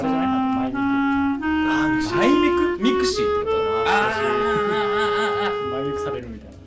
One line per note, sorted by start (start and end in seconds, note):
0.00 0.69 C4
0.71 1.39 C#4
1.39 2.08 D#4
2.08 2.77 F4
2.79 3.13 F#4
3.13 3.44 G#4
3.44 4.13 A4
4.15 6.19 G#4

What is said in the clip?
あれじゃない？あとマイミク。あーミクシー。マイミク？ミクシーってこと？懐かしい。あーあーあーあーあマイミクされるみたい